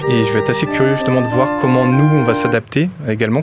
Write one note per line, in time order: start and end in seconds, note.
0.00 0.64 G3
0.00 1.28 G4
0.00 0.64 A#4
0.00 0.64 A#5
0.64 0.96 D4
0.64 1.31 D#5
0.64 1.91 A5
0.98 1.29 C4
1.29 1.92 D4
1.29 2.55 F4
1.29 1.60 D5
1.60 1.92 C5
1.91 2.24 D#4
1.91 2.55 A#4
1.91 2.55 G5
2.26 2.55 D4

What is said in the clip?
Et je vais être assez curieux justement de voir comment nous, on va s'adapter également,